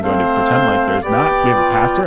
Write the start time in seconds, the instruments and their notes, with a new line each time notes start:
0.00 bassoon A3, clarinet C4, oboe C5, flute F5
1.01 bassoon B3, clarinet G4, oboe D5, flute G5
1.53 clarinet F4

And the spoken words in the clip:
going to pretend like there's not. We have a pastor,